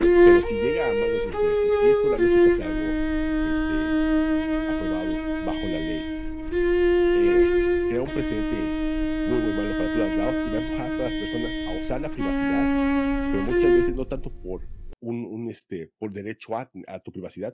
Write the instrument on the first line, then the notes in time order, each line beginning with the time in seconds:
viola
0.02 F4
0.43 A#4
1.33 G#4
2.18 F4
2.60 D#4
6.51 F4
8.06 D#4
12.17 C#4
13.50 F4